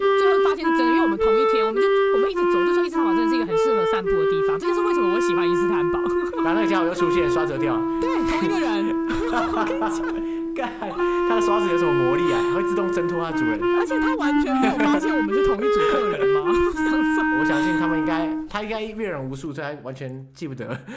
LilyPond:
\new Staff \with { instrumentName = "clarinet" } { \time 4/4 \tempo 4 = 104 g'4 e'4 a'4 g'4 | f'4 e'4 a'4 g'4 | f'2. e'4 | f'4 e'2.~ |
e'2. f'4~ | f'2. dis'8 f'8 | dis'8 d'8 c'8 d'8 dis'8 g'8 gis'4 | g'8 f'8 dis'2. | }